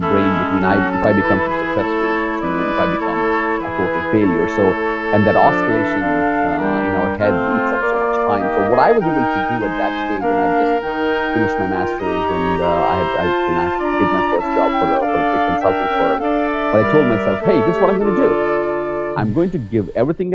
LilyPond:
<<
  \new Staff \with { instrumentName = "flute" } { \time 4/4 \tempo 4 = 100 a'2 b'4 cis''4 | d''4 cis''4 b'4 cis''4~ | cis''4 d''8 e''8 f''4 ais'4 | c''4 d''4 dis''4 g''4 |
gis''4 f''4 g''2 | ais''2 a''4 ais''4 | a''8 g''8 f''4 g''4 f''8 e''8~ | e''2 d''2 | }
  \new Staff \with { instrumentName = "oboe" } { \time 4/4 e'4 fis'8 a'4 gis'8 a'4 | b'4 a'4 gis'4 a'4~ | a'2. g'4 | f'2 g'8 gis'8 ais'4 |
c''4 ais'2. | dis''8 cis''8 c''2 d''4 | e''4 d''4 e''4 d''4~ | d''4 cis''4 a'2 | }
  \new Staff \with { instrumentName = "clarinet" } { \time 4/4 cis'2 e'2~ | e'1~ | e'4 d'2. | c'4 ais2 dis'4~ |
dis'4 d'4 dis'4. f'8 | g'2 f'2 | e'4 a'4 ais'4 a'4 | ais'4 a'8 g'8 f'2 | }
  \new Staff \with { instrumentName = "bassoon" } { \time 4/4 a8 gis8 fis4 e4 a4 | gis4 a4 e4 a4~ | a4 f8 e8 d4 g4 | a4 ais4 dis4 dis'4 |
gis4 ais4 dis2 | dis'4 e'4 f'4 d'4 | cis'4 d'4. cis'8 d'4 | g4 a4 d2 | }
>>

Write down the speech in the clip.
brain between i if i become too successful to if i become a total failure so and that oscillation uh, in our heads eats up so much time so what i was able to do at that stage and i just finished my masters and uh, i had i you know i did my first job for a for a big consulting firm but i told myself hey this is what i'm going to do i'm hmm. going to give everything